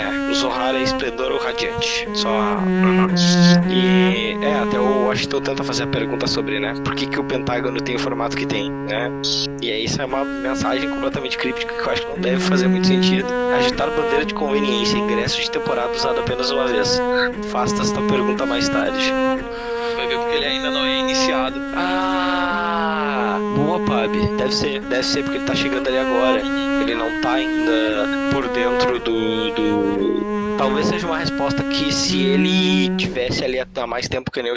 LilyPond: \new Staff \with { instrumentName = "cello" } { \time 4/4 \tempo 4 = 58 cis'8 c'8 ais4 gis8 fis8 f8 fis8 | gis4 cis2.~ | cis4.~ cis16 cis'4 ais4 fis16~ | fis8. b8 ais8 gis4 ais4 b16~ |
b8. gis4 cis'8 c'8 ais4 c'16~ | c'8. cis'4 gis2~ gis16 | cis'4 c'8 cis'8 dis'4 cis'8 b8 | ais4 gis4 cis'4 fis4 | }